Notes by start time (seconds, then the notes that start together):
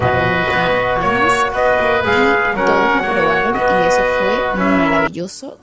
0.00 B2 F#4 B4 D#5
0.51 B3
1.00 A#3 C#5
1.52 B3 B4 D#5
1.79 A#3
2.03 G#3 G#4 F5
2.53 F#3 C#4 A#4 F#5
3.02 A#3 F#4 C#5
3.53 B3 B4 D#5
4.56 C#4 E4 E5
4.85 A#4